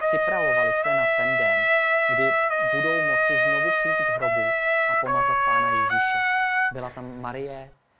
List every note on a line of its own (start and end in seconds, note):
0.00 0.83 D#5
0.83 2.49 E5
2.49 4.18 D#5
4.21 5.05 E5
5.06 5.89 C#5
5.89 6.74 F#5